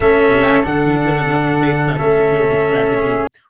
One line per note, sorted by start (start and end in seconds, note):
0.00 0.65 A3
0.00 0.63 C#4
0.00 2.97 A4
0.00 0.64 E5
0.63 1.97 D3
0.63 1.95 D4
0.63 1.97 F#5
1.98 3.27 A3
1.98 3.27 C#4
1.98 3.27 E5
2.97 3.27 G#4